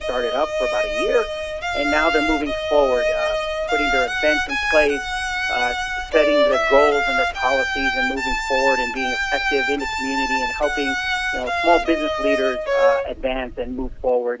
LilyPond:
\new Staff \with { instrumentName = "violin" } { \time 4/4 \tempo 4 = 147 dis''1 | f''2 dis''2~ | dis''4 f''4 fis''4 gis''4 | fis''2. d''4 |
e''4 f''4 g''2 | a''2 g''2 | a''2 fis''2 | f''4 dis''2 cis''4 | }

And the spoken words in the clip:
started up for about a year, and now they're moving forward, uh, putting their events in place, uh, setting the goals and their policies, and moving forward and being effective in the community and helping, you know, small business leaders uh, advance and move forward